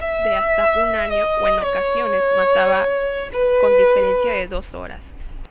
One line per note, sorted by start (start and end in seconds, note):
0.00 1.10 E5
1.10 1.63 D#5
1.63 3.29 C#5
3.32 4.43 B4